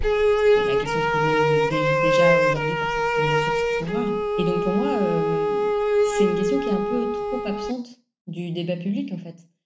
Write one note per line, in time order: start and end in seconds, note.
0.02 0.85 G#4
0.85 1.70 A#4
1.70 2.54 C5
2.54 3.83 A#4
3.87 7.71 G#4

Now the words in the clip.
Et la question se pose même déjà aujourd'hui pour certaines ressources qui sont rares. Et donc pour moi, c'est une question qui est un peu trop absente du débat public, en fait.